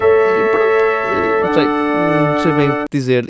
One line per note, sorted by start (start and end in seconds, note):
0.00 1.45 A3
0.00 2.87 A4
0.00 1.41 C#5
0.00 1.43 E5
1.41 2.87 D4
1.41 2.85 D5
1.41 2.87 F#5